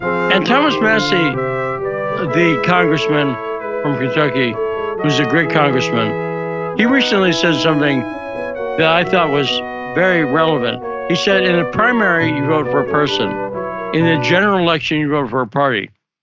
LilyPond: <<
  \new Staff \with { instrumentName = "trumpet" } { \time 4/4 \tempo 4 = 133 f''4 c''4 f''4 e''4 | d''4 e''4 cis''2 | b'2 cis''4 dis''4 | e''2. fis''4 |
gis''2. fis''4 | e''4 dis''2. | cis''4 d''4 cis''4 b'4 | d''8 cis''8 b'4 cis''4 b'4 | }
  \new Staff \with { instrumentName = "horn" } { \time 4/4 gis'4 c''4. b'8 c''4 | b'2 a'2 | b'2 a'2 | b'1~ |
b'2 cis''2 | ais'4 b'2. | cis''4 b'4 ais'4 fis'4~ | fis'4 g'8 b'4 ais'8 fis'4 | }
  \new Staff \with { instrumentName = "trombone" } { \time 4/4 c'4 gis'8 g'8 f'4 g'4~ | g'4 e'2.~ | e'2. fis'4 | gis'2. dis'4 |
e'2. fis'4~ | fis'1~ | fis'2~ fis'8 e'8 d'4 | b8 cis'8 d'4 e'4 d'4 | }
  \new Staff \with { instrumentName = "tuba" } { \time 4/4 f4. dis8 d4 c4 | g4 gis4 a2 | gis2 a8 gis8 fis4 | e2. b4 |
e'8 dis'4. cis'8 b8 ais4 | fis4 b2. | ais4 b4 fis4 b,4 | b8 a8 g4 fis4 b,4 | }
>>